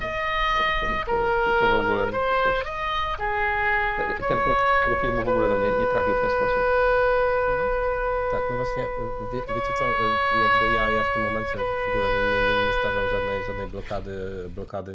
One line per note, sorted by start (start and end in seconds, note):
0.00 1.05 D#5
1.07 2.12 A#4
2.12 2.65 C5
2.65 3.17 D#5
3.18 4.20 G#4
4.20 5.25 C#5
5.26 9.47 B4
9.47 11.56 C#5
11.56 13.67 B4